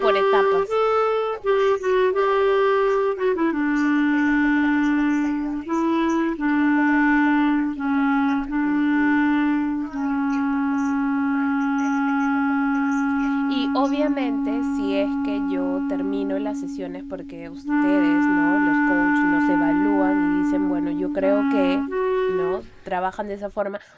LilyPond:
\new Staff \with { instrumentName = "clarinet" } { \time 4/4 \tempo 4 = 85 g'4 a'4 g'8 fis'8 g'4~ | g'8 fis'16 e'16 d'2. | e'4 d'2 cis'4 | d'2 cis'2~ |
cis'1~ | cis'1~ | cis'4 d'2.~ | d'2 cis'4 fis'4 | }